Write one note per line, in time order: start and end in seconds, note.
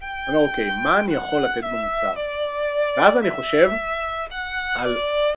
0.00 1.07 G5
1.10 1.62 F#5
1.62 2.15 E5
2.15 3.21 D5
3.21 4.28 E5
4.30 4.84 F#5
4.84 5.35 D5